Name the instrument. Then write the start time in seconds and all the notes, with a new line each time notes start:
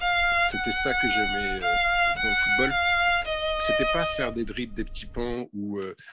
violin
0.00 F5
0.51 F#5
1.61 F5
2.16 F#5
2.70 F5
3.25 D#5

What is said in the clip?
C'était ça que j'aimais euh, dans le football c'était pas faire des dribbles, des petits ponts ou euh,